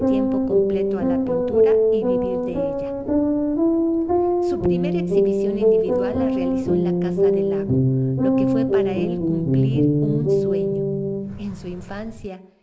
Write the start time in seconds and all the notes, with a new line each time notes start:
0.00 C4
0.49 G3
1.00 C4
1.26 B3
1.52 A3
2.02 B3
2.54 C#4
3.07 D4
3.56 E4
4.08 F4
4.60 F3
5.10 G3
5.60 A3
5.88 B3
6.14 C4
6.66 F3
7.16 G3
7.68 C3
8.17 C4
8.69 G3
8.96 F3
9.19 E3
9.45 C3
9.74 D3
10.24 G3